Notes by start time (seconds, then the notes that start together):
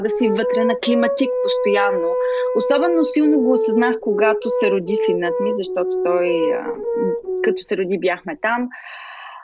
0.00 G#4
0.20 A4
0.39 B4
0.81 C#5
1.17 B4
3.20 A4
4.01 G#4
4.40 B4
4.85 A4
5.21 B4
5.63 F#4
6.23 B4
6.64 A#4
6.75 G#4
6.83 A#4
7.23 F#4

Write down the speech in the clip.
да си вътре на климатик постоянно. Особено силно го осъзнах, когато се роди синът ми, защото той, като се роди, бяхме там.